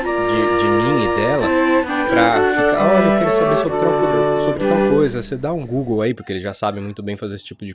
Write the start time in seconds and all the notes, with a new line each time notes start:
0.00 A#3 F4 D5 A#5
1.39 C4 E4 C5 A5
1.83 B3 D4 B4 G5
2.08 C#4 E4
2.30 D4 F#4 A4 F#5
2.55 A4 D5
2.74 G3 B4 E5
3.21 A3 A4 C#5
3.45 G4
3.66 D3 F#4 A4 D5
4.57 G3 D4 G4 B4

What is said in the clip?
de, de mim e dela para ficar, olha, eu quero saber sobre tal, sobre tal coisa. Você dá um Google aí, porque eles já sabem muito bem fazer esse tipo de